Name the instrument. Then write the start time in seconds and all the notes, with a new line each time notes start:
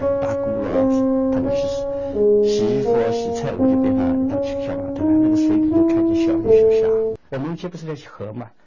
tuba
0.00 C#4
0.71 C4
1.43 C#4
2.13 G#3
2.84 A#3
3.58 C4
4.29 C#4
4.99 D#4
5.71 E4
6.44 A3